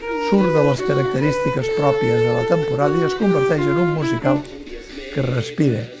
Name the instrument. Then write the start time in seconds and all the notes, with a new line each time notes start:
violin
0.00 A#4
0.37 B4
0.78 F#4
1.19 B4
1.61 A4
2.80 F#4
3.22 G4
3.57 F4
4.01 E4
4.22 D4